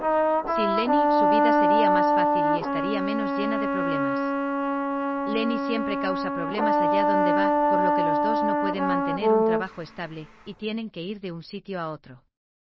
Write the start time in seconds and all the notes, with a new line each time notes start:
0.00 D#4
0.47 E4
0.86 D4
2.64 C#4
6.59 D4
8.76 C#4
9.19 A3